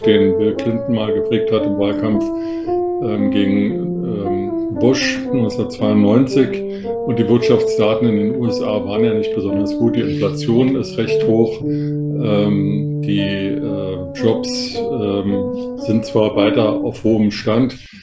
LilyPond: \new Staff \with { instrumentName = "tuba" } { \time 4/4 \tempo 4 = 114 a4 cis'4 a4 d'4 | e'4 f'4 c'4 f4 | f'8 e'8 d'8 c'8 b4 c'4 | g4 ais4 a2 |
b4 a4 d'4 d4 | fis4 a4 d2~ | d4 d'4 cis'4 b4 | ais4 b4 cis'4 d'4 | }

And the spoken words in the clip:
den Bill Clinton mal geprägt hat im Wahlkampf ähm, gegen ähm, Bush 1992. Und die Wirtschaftsdaten in den USA waren ja nicht besonders gut. Die Inflation ist recht hoch. Ähm, die äh, Jobs ähm, sind zwar weiter auf hohem Stand,